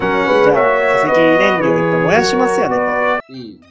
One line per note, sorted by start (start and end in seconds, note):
0.00 0.27 F#3
0.00 0.53 C#4
0.00 0.26 A#4
0.00 0.52 F#5
0.26 0.54 G#3
0.26 0.53 B4
0.53 1.08 A#3
0.53 1.62 F#4
0.53 1.06 C#5
0.53 1.07 E5
1.06 1.59 B3
1.06 2.13 B4
1.06 1.60 D#5
1.59 2.12 E3
1.59 2.13 G#4
1.59 2.68 C#5
2.13 2.68 F#3
2.13 3.20 F#4
2.13 2.68 A#4
2.68 3.20 B3
2.68 3.20 B4
2.68 3.20 D5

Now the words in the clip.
うん。じゃあ化石燃料いっぱい燃やしますよねと。うん。